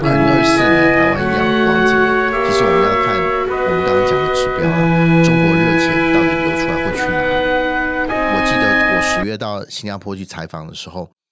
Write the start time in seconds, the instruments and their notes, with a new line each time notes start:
0.00 double bass C#3, viola E4, trumpet E5, oboe G#5
0.57 double bass B3, trumpet D#5
1.14 double bass A3, viola F#4, trumpet C#5, oboe F#5
2.31 double bass A#3, viola G4, oboe E5
2.91 viola F#4
3.48 double bass B3, trumpet B4, oboe D#5
4.61 double bass E3, viola E4, oboe G#5
5.76 double bass E4
6.92 double bass B3, viola D#4, oboe F#5
8.08 double bass C4, trumpet D#5, oboe G#5